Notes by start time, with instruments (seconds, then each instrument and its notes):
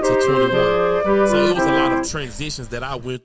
0.00 bassoon D#4, clarinet G4, flute C5, oboe C5
0.25 bassoon C4
0.51 bassoon F3, clarinet G#4, flute D5
1.04 bassoon G3, clarinet G4, oboe B4
1.29 clarinet F4
1.53 bassoon C3, clarinet E4, oboe G4, flute C5